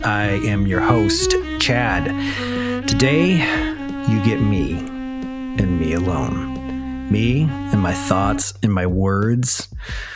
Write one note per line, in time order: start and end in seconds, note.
0.00 0.69 D#4
0.71 1.18 E4
1.18 1.41 F#4
1.42 1.63 D#4
1.63 2.33 C#4
2.37 2.82 B3
2.82 3.27 C#4
3.27 3.74 D#4
3.75 4.69 C#4
4.70 7.48 C4
7.48 8.41 C#4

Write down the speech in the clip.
I am your host, Chad. Today, you get me and me alone. Me and my thoughts and my words.